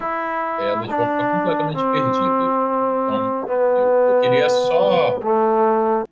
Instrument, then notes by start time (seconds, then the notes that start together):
trombone
0.00 E4
0.90 D4
1.74 C4
3.47 B3
5.22 A3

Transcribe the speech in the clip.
elas vão ficar completamente perdidas. Então, eu, eu queria só